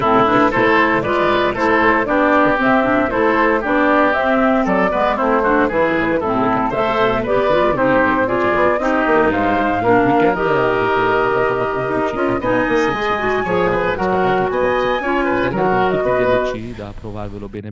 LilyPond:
<<
  \new Staff \with { instrumentName = "flute" } { \time 4/4 \tempo 4 = 116 a'8 b'8 c''4 d''4 c''4 | d''4 e''4 c''4 d''4 | e''4 d''4 c''4 b'4 | a'4 e''4 d''4 c''4 |
d''4 dis''4 f''2 | dis''1 | gis''2. fis''4 | gis''2 fis''8. dis''4~ dis''16 | }
  \new Staff \with { instrumentName = "oboe" } { \time 4/4 e'4 a'4 b'4 a'4 | g'2 a'4 g'4~ | g'4 a'8 b'8 e'8 fis'8 gis'4 | e'4 c''4 b'4 g'4 |
gis'4 g'4 c''4 ais'4~ | ais'1 | dis''2 cis''8 b'8 ais'4 | dis''4 cis''8 b'8 ais'4 b'4 | }
  \new Staff \with { instrumentName = "clarinet" } { \time 4/4 c'8 d'8 e'4 f'4 e'4 | d'4 c'8 d'8 e'4 d'4 | c'4. b8 c'8 d'8 e'4 | c'4 a'4 g'8 f'8 dis'4 |
f'4 dis'2 d'4 | g'2.~ g'8 f'8 | dis'4 gis'8 fis'8 gis'4 fis'4~ | fis'4 f'4 fis'2 | }
  \new Staff \with { instrumentName = "bassoon" } { \time 4/4 a,4 a4 gis4 a4 | b4 c'4 a4 b4 | c'4 fis8 gis8 a4 e4 | a,4 a4 b4 c'4~ |
c'8 b8 c'8 ais8 gis4 ais4 | dis2. dis'8 cis'8 | b8 ais8 gis4 f4 fis4 | b4 cis'4 fis4 b4 | }
>>